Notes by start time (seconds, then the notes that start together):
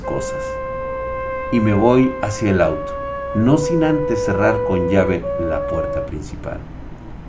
0.02 C5
2.60 C#5
3.48 B4
5.21 C#5